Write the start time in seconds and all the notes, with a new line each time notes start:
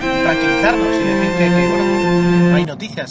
0.00 C4 E4 C5 G5
0.32 A#3
0.67 A3 A5
1.02 G3
1.32 F3 F4
1.67 G3
2.02 F3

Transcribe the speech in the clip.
tranquilizarnos y decir que, bueno, que, no hay noticias.